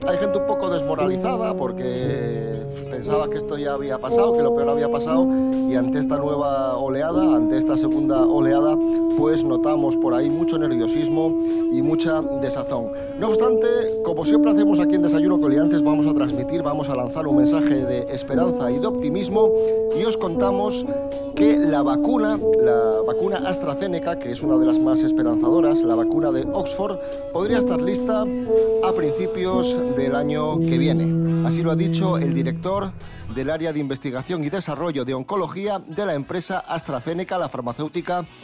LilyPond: \new Staff \with { instrumentName = "tuba" } { \time 4/4 \tempo 4 = 59 cis'4 fis4 cis4 gis4 | ais4 c'4 cis'4 dis'4 | e'1 | cis'4 a4 d'2 |
cis'4 d'8 cis'8 b4 a4 | b8 cis'8 d'4 a4 cis'4 | dis'4 e'4 cis'4 b4 | a4 b4 e2 | }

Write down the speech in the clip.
Hay gente un poco desmoralizada porque pensaba que esto ya había pasado, que lo peor había pasado y ante esta nueva oleada, ante esta segunda oleada, pues notamos por ahí mucho nerviosismo y mucha desazón. No obstante, como siempre hacemos aquí en Desayuno Coliantes, vamos a transmitir, vamos a lanzar un mensaje de esperanza y de optimismo y os contamos que la vacuna, la vacuna AstraZeneca, que es una de las más esperanzadoras, la vacuna de Oxford, podría estar lista a principios del año que viene. Así lo ha dicho el director del área de investigación y desarrollo de oncología de la empresa AstraZeneca, la farmacéutica